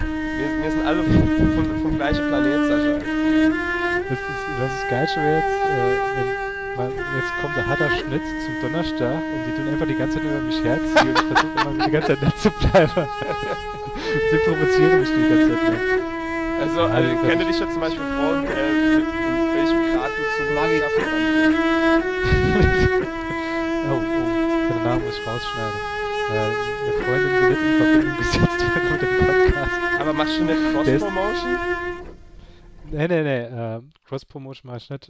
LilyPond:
\new Staff \with { instrumentName = "cello" } { \time 4/4 \tempo 4 = 60 dis'2 d'4 dis'8 f'8 | g'2. f'4 | dis'1 | gis'2 a'8 fis'8 dis'8 e'16 fis'16 |
e'2 cis'8 dis'8 e'4 | a'4 dis'8 e'8 fis'4 e'4~ | e'4 gis'2 fis'8 dis'8 | f'4 fis'8 f'8 dis'4 f'4 | }